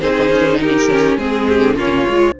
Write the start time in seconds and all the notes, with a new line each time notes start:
0.00 C4 D#4 G#4 C5
0.29 C#4
0.58 D#4 G4 A#4
0.89 D#3 C#4
1.16 G#3 C4 G#4
1.48 G4
1.74 A#3 C#4 F4 C#5
2.08 G#3 F4